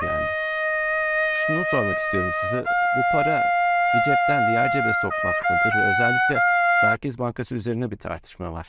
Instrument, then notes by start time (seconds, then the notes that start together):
trumpet
0.00 D#5
2.64 F5
5.09 D#5
5.43 F5
5.71 F#5
6.34 F5